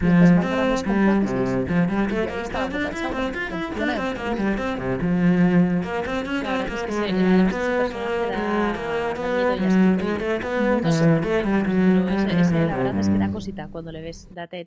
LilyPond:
\new Staff \with { instrumentName = "cello" } { \time 4/4 \tempo 4 = 144 f4 c'4 g4 c4 | f8 g8 a8 ais8 c'8 d'8 e'8 c'8 | f'8 e'8 d'8 c'8 ais8 g8 c'8 c8 | f2 ais8 c'8 cis'8 c'8 |
ais8 gis8 fis4 b4 ais4 | gis4 ais4 b4 fis4 | gis8 a8 b4 e4 a8 g8 | fis4 g8 f8 e8 c8 g,4 | }